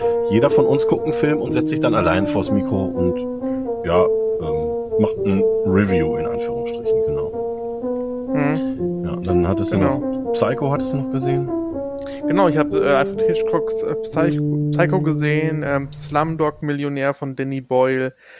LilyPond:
\new Staff \with { instrumentName = "tuba" } { \time 4/4 \tempo 4 = 123 ais4 a4 ais4 dis4 | dis'8 d'8 c'4 b4 c'8 ais8 | a4 ais4 a8 g8 a4 | ais2 a4 ais4 |
b4 c'4 f4 f'8 e'8 | d'8 c'8 ais4 c'4 f'8 e'8 | cis'4 d'4 g4 a4~ | a4 d2. | }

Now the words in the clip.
jeder von uns guckt einen Film und setzt sich dann allein vors Mikro und ja, ähm, macht ein Review in Anführungsstrichen, genau. Mhm. Ja, dann hattest genau. du noch Psycho hattest du noch gesehen? Genau, ich habe äh, Alfred Hitchcocks äh, Psycho, gesehen, ähm, Slumdog Millionär von Danny Boyle,